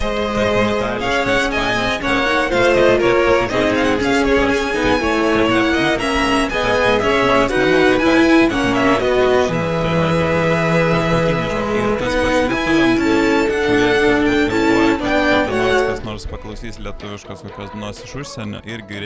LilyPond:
<<
  \new Staff \with { instrumentName = "violin" } { \time 4/4 \tempo 4 = 120 dis''2 f''8 fis''8 gis''4 | fis''4 f''8 dis''8 cis''4 dis''8 f''16 fis''16 | f''8 cis''8 gis''2 fis''4 | ais''4 gis''4 e''4 fis''4 |
gis''4 fis''8 e''8 dis''4 e''4~ | e''1 | fis''4 gis''4 a''4 fis''4~ | fis''8 g''8 a''4 g''4 fis''4 | }
  \new Staff \with { instrumentName = "violin" } { \time 4/4 c''2 cis''4 dis''4 | cis''4 c''4 ais'4 gis'4~ | gis'2 cis''4. dis''8 | e''4 dis''4 cis''4 b'4~ |
b'4 cis''4 b'2~ | b'1~ | b'2 a'2~ | a'2 d''4 cis''4 | }
  \new Staff \with { instrumentName = "viola" } { \time 4/4 gis'1 | cis'8 dis'8 f'2 dis'4 | cis'4. dis'8 e'2 | cis'4 gis'2 fis'4 |
e'4 cis'4 fis'4 gis'4~ | gis'1 | dis'4 e'2 d'4~ | d'4 e'4 d'4 fis'4 | }
  \new Staff \with { instrumentName = "cello" } { \time 4/4 gis2 cis'4. c'8 | ais4 a4 ais4 c'4 | cis'4. b8 a4 ais4~ | ais4 b4 cis'4 dis'4 |
e'4 ais4 b4 e4~ | e2. gis4 | b4 e'4 cis'4 d'4~ | d'4 cis'4 b4 a4 | }
>>